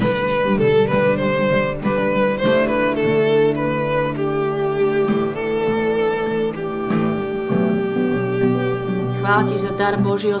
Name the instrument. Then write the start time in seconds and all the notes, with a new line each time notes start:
violin
0.00 B4
0.58 A4
0.87 B4
1.16 C5
1.83 B4
2.37 C5
2.67 B4
2.95 A4
3.55 B4
4.16 G4
5.34 A4
6.55 G4